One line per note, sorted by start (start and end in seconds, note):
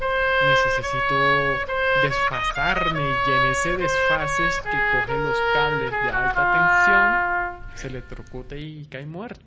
0.00 0.82 C5
0.82 1.66 C#5
1.67 2.09 C5
2.09 2.30 C#5
2.32 2.53 D#5
2.54 2.74 F5
2.74 2.94 D#5
2.94 3.78 C#5
3.79 4.19 C5
4.19 4.61 C#5
4.65 5.07 G#4
5.07 5.91 A#4
5.91 6.12 G#4
6.12 6.33 F#4
6.34 7.61 F4